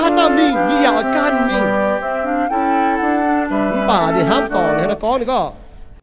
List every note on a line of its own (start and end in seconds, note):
0.00 0.50 D4
0.00 0.51 F4
0.00 0.52 A4
0.00 0.99 F5
0.50 1.00 B3
0.50 1.00 D4
0.50 2.50 G4
0.99 1.46 C4
0.99 1.50 C4
0.99 1.49 E5
1.46 1.96 G3
1.46 1.99 B3
1.46 2.00 D5
1.99 2.49 C4
1.99 2.24 C4
1.99 2.25 E5
2.24 2.48 D4
2.24 2.49 F5
2.49 3.00 C#4
2.49 3.23 E4
2.49 3.49 A4
2.49 2.96 G5
2.96 3.49 D4
2.96 3.45 F#5
3.23 3.73 D4
3.49 3.98 G3
3.49 3.98 B4
3.49 4.49 E5
3.76 3.86 C#4
3.86 3.99 B3
3.98 4.47 A3
3.98 4.48 C#4
3.98 4.23 A4
4.25 4.49 G4
4.47 4.97 D3
4.47 4.98 A3
4.47 4.98 F#4
4.47 5.00 D5